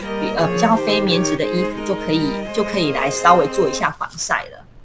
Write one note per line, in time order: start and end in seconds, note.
0.00 0.35 G3
0.00 0.71 A#3
0.00 0.35 A#4
0.00 0.38 D#5
0.35 0.73 F3
0.35 0.70 G#4
0.35 0.72 C#5
0.71 1.40 D#3
0.71 2.45 D#4
0.71 1.40 G4
0.71 1.06 C5
1.08 1.39 C#5
1.39 2.09 G#3
1.39 1.74 G#4
1.39 1.74 C5
1.75 2.45 A#4
1.75 3.83 D#5
2.10 2.45 G3
2.45 2.77 G#3
2.45 3.83 G#4
2.45 3.83 C5
2.77 3.11 A#3
3.18 3.83 C4